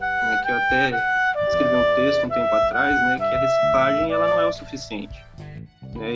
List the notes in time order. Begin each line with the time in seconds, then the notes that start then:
0.00 F#5
0.43 G5
0.91 F#5
1.34 D5
2.29 E5
2.72 F#5
3.18 E5
4.08 D5